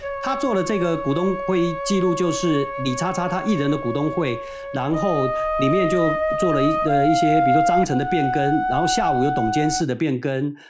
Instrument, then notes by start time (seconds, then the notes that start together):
flute
0.00 C#5
4.91 D#5
6.87 F5
7.86 F#5